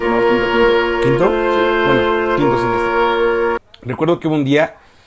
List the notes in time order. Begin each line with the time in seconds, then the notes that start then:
0.00 A#3 F4 A#4 C#5
1.19 A3 C5
2.38 A#3 A#4 C#5